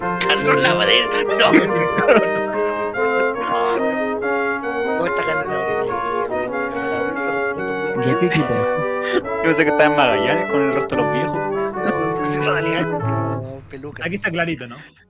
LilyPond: <<
  \new Staff \with { instrumentName = "trumpet" } { \time 4/4 \tempo 4 = 143 c''2 d''4 dis''4 | d''4 dis''4 c''4 f''4 | cis''4 dis''4 f''4 fis''4 | f''4 dis''4 cis''4 dis''8 f''8 |
fis''4 f''4 fis''4 cis''4 | d''2 e''4 fis''4 | e''2 d''4 b'8 cis''8 | d''4 cis''8 b'4. a'4 | }
  \new Staff \with { instrumentName = "horn" } { \time 4/4 a'8 ais'8 c''4. ais'4.~ | ais'2 gis'4 c''4 | ais'4. gis'4. ais'4 | gis'8 cis''8 ais'4. gis'8 fis'8 gis'8 |
ais'4 gis'4 ais'2 | b'2 a'2 | b'4 a'8 g'8 fis'4 g'4 | a'2~ a'8 gis'8 e'4 | }
  \new Staff \with { instrumentName = "trombone" } { \time 4/4 f'2. g'4 | f'4 dis'2 c'4 | f'4 dis'4 cis'4. dis'8 | f'4 fis'4 f'4 dis'8 cis'8~ |
cis'2. fis'4~ | fis'4 g'4 e'4 d'4~ | d'4 cis'4 d'4. e'8 | fis'2 e'8. d'16 cis'4 | }
  \new Staff \with { instrumentName = "tuba" } { \time 4/4 f8 g8 a8 f8 ais8 gis8 g8 gis8 | ais8 gis8 g4 gis4 a4 | ais4 c'4 cis'4 ais8 c'8 | cis'8 ais8 fis8 gis8 ais4 b4 |
ais8 b8 cis'4 fis2 | b2 cis'4 d'4 | g4 a4 d4 g4 | fis8 e8 d4 e4 a,4 | }
>>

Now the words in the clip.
Carlos Labrín. No, no, pero. ¿Cómo- ¿Cómo está Carlos Labrín ahí, amigo? Si Carlos Labrín se retiró en ¿De 2015. qué equipo es? Yo pensé que estaba en Magallanes con el resto de los viejos. No, no, peluca. Aquí está clarito, ¿no?